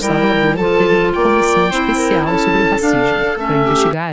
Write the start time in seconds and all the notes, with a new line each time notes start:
0.00 G3 E4 A#4 G5
0.56 F3 F4 A4 A5
1.13 A#3 D5 G5
1.70 C4 E4 C5
1.96 A#4
2.24 C#4 A4 A5
2.79 D4 F5
3.36 A3 C#4 E5
3.65 G4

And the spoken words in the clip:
de Salvador teve uma comissão especial sobre o racismo para investigar